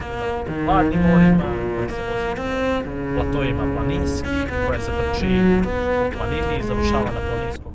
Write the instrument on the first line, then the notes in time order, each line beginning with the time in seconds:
cello
0.00 A#3
0.47 D#3
0.92 F3
1.42 A#2
1.89 A#3
2.36 C4
2.84 C#3
4.24 C#4
4.49 B3
4.74 A#3
5.21 F#3
5.63 B3
6.14 A#3
6.60 G#3
7.08 A#3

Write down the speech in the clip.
pliva u hladnim morima, koja se vozi po platojima planinskim i koja se trči po planini i završava na planinskom